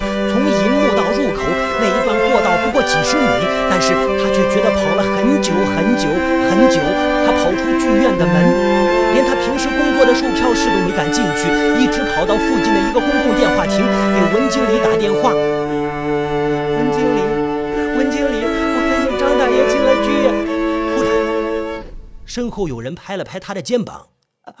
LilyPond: <<
  \new Staff \with { instrumentName = "violin" } { \time 4/4 \tempo 4 = 88 d''2 e''4 f''4 | g''8 f''8 e''4 d''2 | g''1 | a''2 g''4 a''4 |
fis''4. g''8 a''4 g''8 fis''8 | e''2 fis''2~ | fis''2. e''4 | d''2 cis''2 | }
  \new Staff \with { instrumentName = "violin" } { \time 4/4 b'2 c''2 | d''4. c''4. b'4~ | b'4 c''4 d''4 c''4~ | c''2~ c''8 ais'8 a'4~ |
a'2. d''4~ | d''4 cis''4 d''4 a'4~ | a'1 | b'2 a'2 | }
  \new Staff \with { instrumentName = "viola" } { \time 4/4 g'2. a'4 | g'1 | d'4 e'4 d'4 e'4 | f'2 e'2 |
d'2 e'4 d'4 | b'4 a'2 d'4~ | d'2. e'4 | fis'4 e'2. | }
  \new Staff \with { instrumentName = "cello" } { \time 4/4 g2 c'8 b8 a4 | b4 c'4 g2~ | g4 c'4 b4 c'4 | f8 g8 a8 ais8 c'4 cis'4 |
d'2 cis'4 b4 | g4 a4 d2~ | d2 d'4 cis'4 | b8 a8 gis4 a2 | }
>>